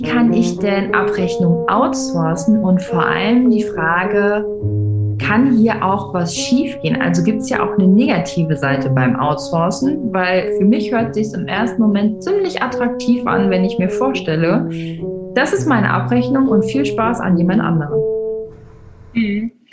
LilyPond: \new Staff \with { instrumentName = "tuba" } { \time 4/4 \tempo 4 = 104 dis8 f8 fis8 gis8 ais4 c'4 | cis'4 ais4 gis8 fis8 gis4 | gis,4 cis2 cis'4 | c'4 gis4 cis'4 c'4 |
cis'4 fis4 gis4 cis4 | fis2 b4 ais4 | gis8 fis8 e4 fis4 b,4 | b8 a8 gis8 fis8 e4 a4 | }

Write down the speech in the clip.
kann ich denn Abrechnung outsourcen und vor allem die Frage, kann hier auch was schiefgehen? Also gibt es ja auch eine negative Seite beim Outsourcen, weil für mich hört sich im ersten Moment ziemlich attraktiv an, wenn ich mir vorstelle, das ist meine Abrechnung und viel Spaß an jemand anderen. Mhm.